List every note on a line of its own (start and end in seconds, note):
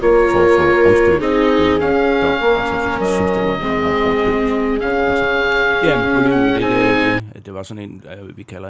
0.00 1.20 A#3
0.00 1.20 F4
0.00 1.18 A#4
0.00 1.21 C#5
1.18 1.80 C4
1.18 1.79 D#4
1.18 2.38 G#4
1.18 1.80 D#5
1.79 3.58 C#4
1.79 2.40 C#4
1.79 3.00 F5
2.40 2.99 A#3
2.40 3.60 A#4
2.99 3.59 F#3
2.99 4.80 D#5
3.59 4.81 G#3
3.59 4.79 C4
3.59 7.20 G#4
4.80 6.01 C#3
4.80 6.59 C#4
4.80 6.30 F5
6.01 6.61 C#4
6.30 6.60 F#5
6.59 7.20 C4
6.59 7.19 D#4
6.59 7.20 G#5